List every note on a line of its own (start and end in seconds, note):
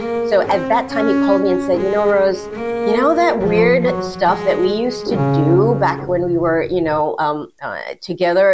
0.00 0.43 A#3
0.47 0.88 C4
0.88 1.73 C#4
1.76 2.56 G#3
2.56 3.42 A#3
3.43 3.85 F3
3.85 4.27 F#3
4.28 5.14 G#3
5.14 6.00 C#3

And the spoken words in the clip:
So at that time, he called me and said, "You know, Rose." You know that weird stuff that we used to do back when we were, you know, um, uh, together.